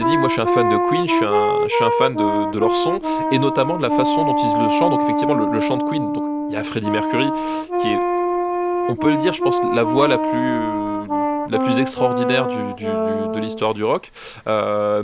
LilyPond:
\new Staff \with { instrumentName = "saxophone" } { \time 4/4 \tempo 4 = 141 e'4 f'4. e'8 gis'4 | ais'4 dis'4 f'4 dis'4~ | dis'4 d'2.~ | d'1 |
dis'2 f'2~ | f'4 dis'4 f'4 dis'4~ | dis'2 d'4 c'4 | b2 a2 | }